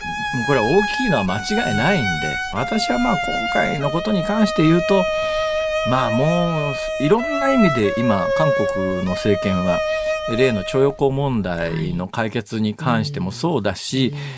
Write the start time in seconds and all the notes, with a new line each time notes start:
0.00 G#5
1.27 F#5
2.55 F5
3.80 D#5
7.18 E5
7.82 C#5
9.06 D#5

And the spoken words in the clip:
これは大きいのは間違いないんで私はまあ今回のことに関して言うとまあもういろんな意味で今韓国の政権は例の徴用工問題の解決に関してもそうだし、はい、